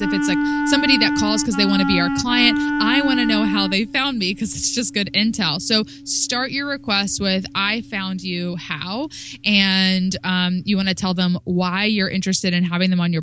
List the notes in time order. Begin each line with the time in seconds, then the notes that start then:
0.00 D4
1.49 C#4
2.25 D4
3.74 C#4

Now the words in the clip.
If it's like somebody that calls because they want to be our client, I want to know how they found me because it's just good intel. So start your request with "I found you how," and um, you want to tell them why you're interested in having them on your